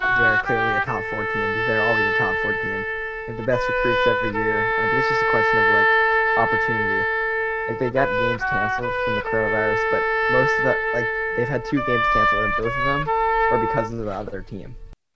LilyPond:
\new Staff \with { instrumentName = "oboe" } { \time 4/4 \tempo 4 = 138 fis'4 g'4 a'2~ | a'1 | b'2 a'2~ | a'1~ |
a'2~ a'16 b'4 fis'8.~ | fis'16 b'4 a'2~ a'8.~ | a'2. d''4~ | d''4 cis''4 a'2 | }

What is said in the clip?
very clearly a top four team because they're always a top four team. Have the best recruits every year. And I think it's just a question of like opportunity. Like they got games canceled from the coronavirus, but most of the like they've had two games canceled and both of them were because of the other team.